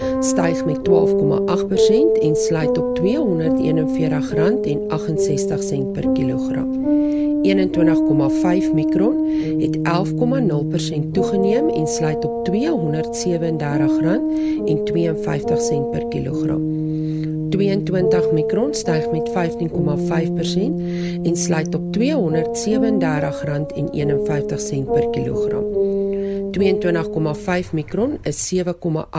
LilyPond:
\new Staff \with { instrumentName = "tuba" } { \time 4/4 \tempo 4 = 70 c'4 g4 a4 b4 | c'4 gis4 g4 c'4 | d'4 dis'2 dis4~ | dis4 ais2. |
dis'4 gis4 ais4 dis4~ | dis4 a4 ais4 f4~ | f2 ais8 c'8 cis'4 | gis4 ais8 gis8 g4 gis4 | }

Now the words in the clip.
styg met 12,8% en sluit op R241,68 per kilogram. 21,5 mikron het 11,0% toegeneem en sluit op R237,52 per kilogram. 22 mikron styg met 15,5% en sluit op R237,51 per kilogram. 22,5 mikron is 7,8%